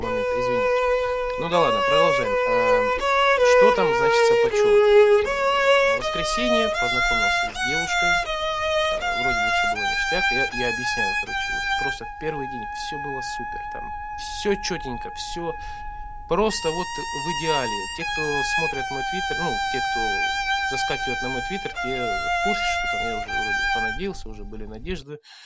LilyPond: \new Staff \with { instrumentName = "violin" } { \time 4/4 \tempo 4 = 80 b'2 cis''4 b'4 | cis''8 b'8 ais'4 gis'4 cis''4 | dis''4 f''4 fis''8 f''8 dis''4 | f''4 g''4 gis''4 g''4 |
gis''1~ | gis''2 ais''2 | gis''4 g''2.~ | g''4 f''2 g''4 | }